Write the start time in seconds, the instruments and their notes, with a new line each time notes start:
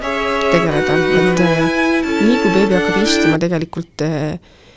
0.00 cello C#4, viola G#4, violin C#5 E5
0.67 cello D#4, viola F#4, violin B4 F#5
1.35 viola E4, cello E4, violin G#5
2.02 cello C#4, violin A4 A5
2.70 viola D4, cello D4, violin F#5
3.03 viola E4, violin G5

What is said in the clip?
tegeleda mm, -hmm. et eh, nii kui beebi hakkab istuma, tegelikult eh,